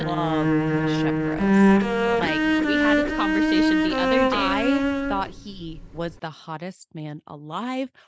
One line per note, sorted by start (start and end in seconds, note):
0.00 1.37 D#3
1.38 1.81 G3
1.81 2.23 A#3
2.25 2.63 D#4
2.63 3.05 D4
3.08 3.90 D#4
3.90 4.33 C4
4.35 5.19 C#4